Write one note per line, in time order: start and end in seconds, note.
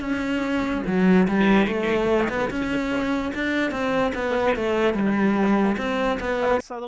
0.00 0.82 C#4
0.86 1.27 F#3
1.28 1.67 G3
1.67 2.28 A3
2.29 2.49 B3
2.50 3.32 C#4
3.34 3.71 D4
3.71 4.12 C4
4.14 4.55 B3
4.55 4.94 A3
4.94 5.76 G3
5.77 6.18 C4
6.19 6.61 B3